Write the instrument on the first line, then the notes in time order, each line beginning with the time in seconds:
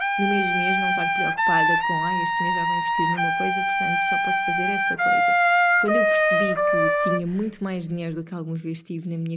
trumpet
0.00 G5
1.37 A5
1.81 A#5
3.17 G5
4.97 F5
5.87 D#5
6.56 D5